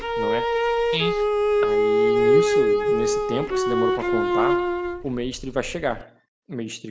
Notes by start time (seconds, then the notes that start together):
0.00 A#4
0.98 G#4
3.50 F#4
4.01 F4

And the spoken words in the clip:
não é? Sim. Aí nisso, nesse tempo que se demorou para contar, o mestre vai chegar, o mestre